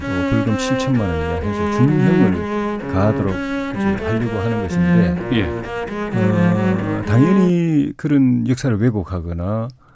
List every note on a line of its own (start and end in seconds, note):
0.00 0.47 C#4
0.47 0.94 C4
0.95 1.41 A#3
1.41 1.88 G#3
1.88 2.33 F#3
2.33 2.80 G#3
2.81 3.28 C#3
3.30 3.74 C#4
3.74 3.98 G3
3.98 4.22 A3
4.22 4.69 A#3
4.69 5.16 F3
5.19 5.64 A#2
5.64 5.87 A#3
5.88 6.12 G#3
6.12 6.33 F#3
6.33 6.55 F3
6.55 6.79 F#3
6.80 7.03 D#3
7.04 7.50 G#3